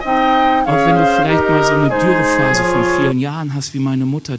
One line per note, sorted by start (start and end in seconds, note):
0.00 0.66 C4
0.00 0.66 D#4
0.00 0.62 D#5
0.00 0.65 G5
0.65 1.26 C#4
0.65 1.25 G#4
0.65 0.94 C#5
0.65 1.27 F5
0.94 1.26 C5
1.25 1.88 D#4
1.25 1.87 G4
1.25 1.89 A#4
1.25 1.90 D#5
1.89 2.50 G#3
1.89 2.51 D#4
1.89 3.12 G#4
1.89 2.52 C5
2.50 3.12 F3
2.50 3.12 F4
2.50 3.12 C#5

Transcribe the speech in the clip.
Auch wenn du vielleicht mal so eine Dürrephase von vielen Jahren hast, wie meine Mutter,